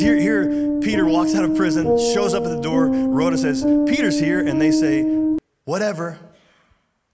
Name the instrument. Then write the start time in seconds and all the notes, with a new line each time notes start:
tuba
0.00 D4
0.92 D#4
1.84 A#3
2.71 C4
3.61 D4
4.48 D#4